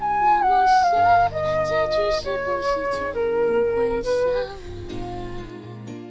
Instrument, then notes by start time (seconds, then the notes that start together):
flute
0.00 G#5
0.42 F#5
0.83 F5
1.31 D#5
2.24 C#5
3.14 A#4
4.03 B4